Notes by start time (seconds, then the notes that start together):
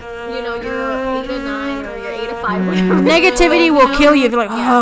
0.00 A#3
0.63 C4
1.25 C#4
1.84 A#3
2.47 F#3
3.11 B3
3.70 C#4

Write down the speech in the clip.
you know, you're eight to nine or you're eight to five, whatever. negativity will know, kill you if you're like, Yeah.